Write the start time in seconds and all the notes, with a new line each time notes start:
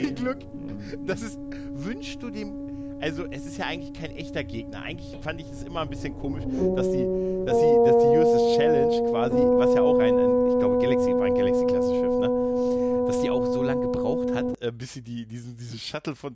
0.00 C#4
6.58 F#3
7.48 A#3
9.30 B3